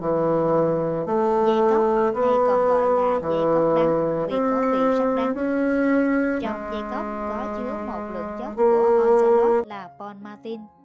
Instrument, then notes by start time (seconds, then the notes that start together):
bassoon
0.00 E3
1.06 A3
2.13 B3
3.21 E3
4.29 C4
5.34 C#4
6.43 G#3
8.56 A#3